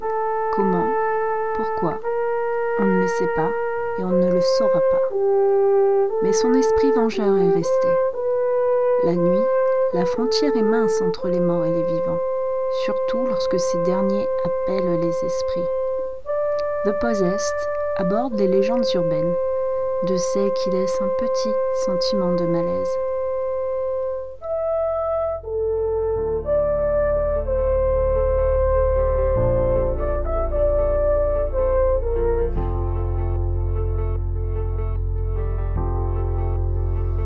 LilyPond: \new Staff \with { instrumentName = "horn" } { \time 4/4 \tempo 4 = 59 a'2 ais'2 | c''4 g'4 a'4 g'8 c''8 | b'4 c''8. b'16 a'4 c''4~ | c''1 |
d''2 c''2~ | c''1 | e''4 a'4 d''4 c''4~ | c''4. d''16 e''16 d''4 c''8 ais'8 | }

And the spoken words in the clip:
Comment? Pourquoi? On ne le sait pas et on ne le saura pas. Mais son esprit vengeur est resté. La nuit, la frontière est mince entre les morts et les vivants, surtout lorsque ces derniers appellent les esprits. The Possessed aborde les légendes urbaines, de ces qui laissent un petit sentiment de malaise.